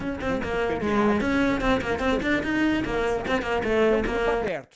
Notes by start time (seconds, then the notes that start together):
0.00 C#4
0.20 C4
0.43 A#3
0.81 G#3
1.21 C#4
1.60 C4
1.81 A#3
1.99 C4
2.22 D4
2.43 D#4
2.85 A#3
3.27 C4
3.42 A#3
3.63 A3
4.06 A#3